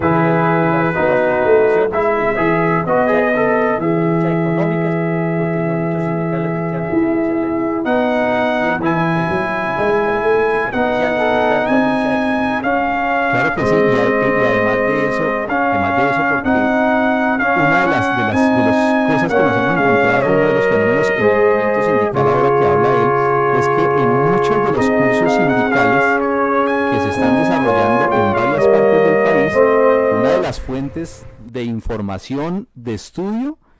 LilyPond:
<<
  \new Staff \with { instrumentName = "trumpet" } { \time 4/4 \tempo 4 = 63 b'2 e''4 dis''4 | e''1~ | e''16 fis''4 gis''2 fis''8.~ | fis''16 gis''4 f''4 dis''4.~ dis''16~ |
dis''16 f''4 fis''4 f''8 fis''8 gis''8.~ | gis''16 fis''8 f''8 dis''2 cis''8.~ | cis''2 dis''8 f''16 fis''16 f''8 cis''8 | gis''4. g''16 f''16 dis''2 | }
  \new Staff \with { instrumentName = "horn" } { \time 4/4 gis'4 fis'4 b'2~ | b'1~ | b'2.~ b'8. a'16~ | a'16 gis'2.~ gis'8.~ |
gis'1~ | gis'16 cis''2 c''4 gis'8.~ | gis'1~ | gis'4 cis''2 c''4 | }
  \new Staff \with { instrumentName = "trombone" } { \time 4/4 e'4 dis'4 e'8 gis'8 fis'16 gis'16 a'8 | gis'1~ | gis'16 dis'4 e'2 dis'8.~ | dis'4~ dis'16 cis'4 c'4.~ c'16~ |
c'16 cis'4 dis'4 cis'4 dis'8.~ | dis'16 cis'4 ais'4 gis'4 f'8.~ | f'2 dis'4 cis'4~ | cis'8 dis'8 f'4 ais4 c'4 | }
  \new Staff \with { instrumentName = "tuba" } { \time 4/4 e4 b8 a8 gis8 e8 b4 | e2.~ e16 e'8.~ | e'16 b4 e8 fis8 gis8 a8 b8.~ | b16 c'4 cis'4 gis4.~ gis16~ |
gis16 cis'4 c'4 cis'4 c'8.~ | c'16 ais8 gis8 fis4 gis4 cis8.~ | cis2 c'4 cis'4~ | cis'8 c'8 ais8 gis8 g4 a4 | }
>>